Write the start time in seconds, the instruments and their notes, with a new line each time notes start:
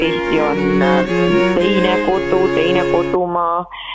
0.00 cello A#3, viola C#4, violin F4 A#4
0.27 cello G#3
0.53 cello F#3, violin F#4
0.79 viola D#4, violin C5
1.05 cello F3, viola F4, violin G#4 C#5
1.29 cello F#3, violin A#4
1.57 cello G#3, viola D#4, violin G#4 C5
2.13 cello C#3, viola F4, violin C#5